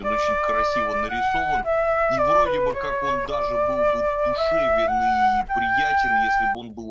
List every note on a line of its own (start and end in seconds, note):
0.03 1.08 D5
1.08 1.63 F#5
1.63 2.17 E5
2.17 2.45 D5
2.45 2.72 B4
2.73 3.28 C#5
3.29 4.37 D5
4.37 4.87 E5
4.87 5.42 F#5
5.48 6.55 G5